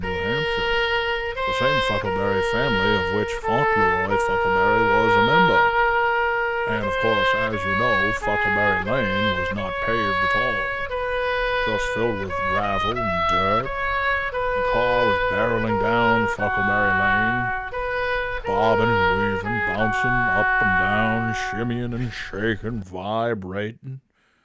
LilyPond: \new Staff \with { instrumentName = "oboe" } { \time 4/4 \tempo 4 = 88 ais'2 c''4 ais'4~ | ais'4 a'4 ais'2~ | ais'2 c''4 cis''4 | gis'4 c''4 cis''2 |
b'2 cis''8 dis''8 e''4 | cis''4 b'2 ais'4 | fis'2 b'4 ais'4~ | ais'8 gis'8 fis'2. | }